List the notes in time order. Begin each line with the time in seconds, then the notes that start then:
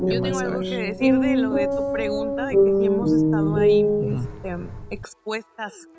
0.00 F#3
1.00 C4
1.51 C#4
2.52 G3
3.02 D#3
3.54 G#3